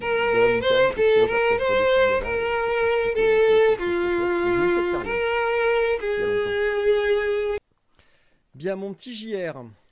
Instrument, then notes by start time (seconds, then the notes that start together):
violin
0.01 A#4
0.60 C5
0.96 A4
1.27 A#4
1.58 C5
2.23 A#4
3.14 A4
3.78 F4
5.04 A#4
6.00 G#4